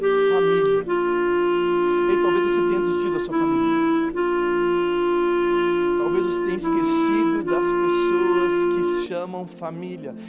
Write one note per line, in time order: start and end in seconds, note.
0.00 0.82 G4
0.86 3.29 F4
3.29 4.11 E4
4.13 6.59 F4
6.60 7.42 E4
7.44 9.06 F4